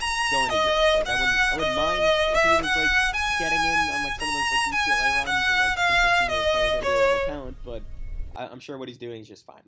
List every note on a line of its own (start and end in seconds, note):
0.00 0.49 A#5
0.49 1.01 D#5
1.05 1.58 F#5
1.58 2.34 D#5
2.34 2.60 E5
2.63 3.13 F#5
3.13 4.18 G#5
4.19 4.72 A#5
4.72 5.24 G#5
5.26 5.76 F#5
5.76 6.28 F5
6.28 6.81 D#5
6.82 7.35 C#5